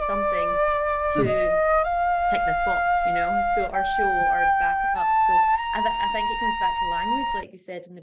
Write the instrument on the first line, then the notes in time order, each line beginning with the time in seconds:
flute
0.00 D5
1.25 D#5
1.84 F5
3.72 G5
4.95 A5
5.56 A#5